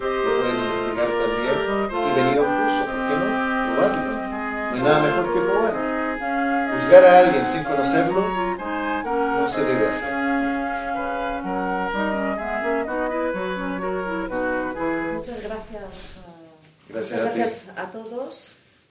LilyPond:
<<
  \new Staff \with { instrumentName = "flute" } { \time 4/4 \tempo 4 = 126 dis''2 d''4. dis''8 | f''4 g''4 dis''2~ | dis''2 f''4 cis''4 | dis''4 f''4 dis''4 fis''4 |
f''4 ais''4 gis''4 fis''4 | dis''4 f''2. | fis''4 dis''4 e''4 dis''4 | cis''2 b'2 | }
  \new Staff \with { instrumentName = "oboe" } { \time 4/4 c''2 ais'2 | c''4 g'2.~ | g'4 gis'4 c''4 ais'4 | gis'1~ |
gis'4 cis''4 c''4 ais'4 | gis'2. b'4 | ais'2 gis'4 fis'8 b'8~ | b'4 ais'4 fis'4 gis'4 | }
  \new Staff \with { instrumentName = "clarinet" } { \time 4/4 g'4 f'2 g'4 | f'4 d'4 c'2~ | c'2 f'2 | dis'4 cis'4 dis'2 |
cis'4 fis'8 f'8 dis'4 cis'4 | dis'4 cis'2.~ | cis'4 dis'8 cis'8 b8 cis'8 dis'8 e'8 | fis'8 cis'8 fis'8 e'8 dis'4 e'4 | }
  \new Staff \with { instrumentName = "bassoon" } { \time 4/4 c'8 ais8 a4 ais4 a8 g8 | a4 b4 c'2~ | c'4 gis4 a4 ais4 | c'4 cis'2 c'4 |
cis'4 fis4 gis4 ais4 | c'4 cis'2 cis4 | fis4 g4 gis8 ais8 b4 | fis2 b,4 e4 | }
>>